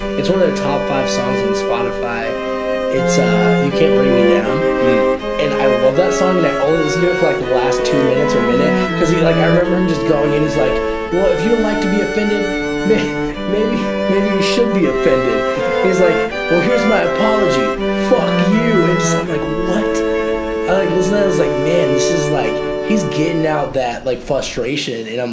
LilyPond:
<<
  \new Staff \with { instrumentName = "violin" } { \time 4/4 \tempo 4 = 81 d''2. dis''4 | f''4 d''4 c''4 dis''4 | e''4 fis''4 dis''4 e''4~ | e''8 d''8 cis''2 fis''4~ |
fis''2 d''2 | e''4 f''4 g''8 f''8 e''4 | d''4 e''4 cis''2 | d''1 | }
  \new Staff \with { instrumentName = "violin" } { \time 4/4 b'2. c''4~ | c''4 b'4 g'4 c''4 | cis''2 b'2 | a'8 gis'8 a'2.~ |
a'2 b'2 | c''2 d''4 c''4 | b'2 a'2~ | a'1 | }
  \new Staff \with { instrumentName = "viola" } { \time 4/4 g'1 | gis'4 g'8 f'8 dis'4 gis'4~ | gis'4 fis'2 b4 | e'2. d'4~ |
d'2. g'4~ | g'4 a'4 g'2~ | g'4 gis'4 e'2 | fis'1 | }
  \new Staff \with { instrumentName = "cello" } { \time 4/4 g2. c'4 | f4 g4 c'4 gis4 | cis'4 ais4 b8 a8 gis8 fis8 | e4 a2 d'4~ |
d'4 d4 g2 | c'4 b8 a8 b4 c'4 | g8 f8 e4 a2 | d1 | }
>>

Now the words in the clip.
It's one of their top five songs on Spotify. It's uh, you can't bring me down. And I love that song, and I only listened to it for like the last two minutes or minute because he like I remember him just going in. He's like, "Well, if you don't like to be offended, may, maybe maybe you should be offended." he's like, "Well, here's my apology. Fuck you." And just I'm like, "What?" I like listen to that. I was like, "Man, this is like he's getting out that like frustration," and I'm